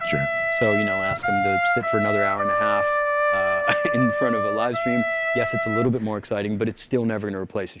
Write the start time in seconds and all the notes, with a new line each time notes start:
0.00 E5
1.22 F5
1.82 E5
2.37 D5
4.72 E5